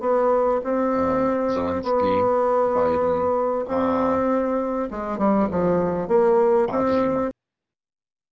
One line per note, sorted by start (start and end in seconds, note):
0.00 0.61 B3
0.63 1.83 C4
1.83 3.65 B3
3.67 4.88 C4
4.90 5.18 G#3
5.18 5.48 G3
5.50 6.07 F3
6.07 6.68 A#3
6.71 7.31 C4